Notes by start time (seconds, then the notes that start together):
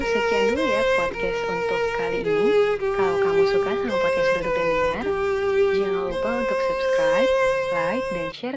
0.00 A#4
0.55 C5
1.13 A#4
2.23 G#4
2.79 G4
3.88 C5
4.41 B4
5.01 G4
6.10 C5